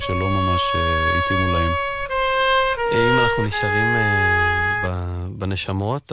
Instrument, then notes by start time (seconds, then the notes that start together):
oboe
0.00 C#5
2.09 C5
2.76 A#4
3.51 G#4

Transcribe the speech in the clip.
שלא ממש uh, התאימו להם. אם אנחנו נשארים בנשמות,